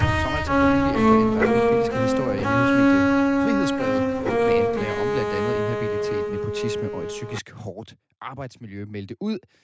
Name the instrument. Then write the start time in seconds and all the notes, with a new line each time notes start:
double bass
0.00 D#4
0.47 C#4
0.94 A3
1.45 A#3
1.91 C4
2.42 C#4
3.78 C4
4.28 A#3
4.76 G#3